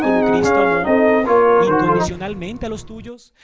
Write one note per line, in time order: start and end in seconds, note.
0.00 0.43 C4
0.00 0.41 D#4
0.00 0.83 G#4
0.00 0.22 G#5
0.22 0.42 F#5
0.42 0.82 C#4
0.42 0.85 C#4
0.42 0.85 F5
0.82 1.26 C4
0.82 1.23 D#4
0.82 1.26 A4
0.82 1.26 D#5
1.25 1.66 A#3
1.25 1.66 F4
1.25 1.85 A#4
1.25 1.66 C#5
1.66 1.86 D#3
1.66 1.86 F#4
1.66 2.07 C5
1.85 2.07 F3
1.85 1.96 F4
1.85 2.06 A4
1.98 2.08 D#4